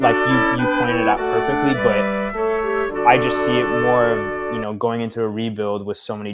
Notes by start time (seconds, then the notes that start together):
0.00 D4 F#4 A4 D5
0.28 C#4 E4
0.57 B3 D4 B4 G5
0.87 E4 C#5
1.14 A3 F#4 D5 F#5
1.46 D4
1.72 G3 B4 E5
2.32 A3 A4 C#5
2.63 G4
2.87 D3 F#4 A4 D5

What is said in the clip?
Like you you pointed out perfectly, but I just see it more of you know going into a rebuild with so many